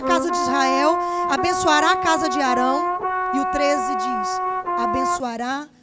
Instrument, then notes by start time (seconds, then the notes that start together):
trombone
0.00 C4
0.27 F4
1.36 F#4
2.45 F4
3.02 F#4
4.65 F4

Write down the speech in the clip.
casa de Israel, abençoará a casa de Arão. E o 13 diz: abençoará